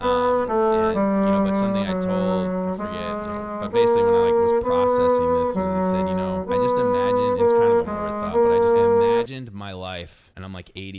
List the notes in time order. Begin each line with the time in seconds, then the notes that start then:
0.01 B3
0.47 A3
0.93 G3
1.86 F#3
2.77 G#3
3.72 A#3
4.62 B3
5.53 F#3
6.46 B3
7.37 A#3
7.85 G#3
8.32 A#3